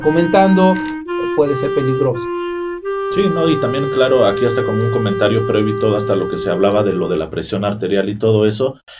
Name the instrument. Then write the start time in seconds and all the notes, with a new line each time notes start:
clarinet
0.00 D#4
1.05 F4
1.42 G4
2.10 F4
2.81 G4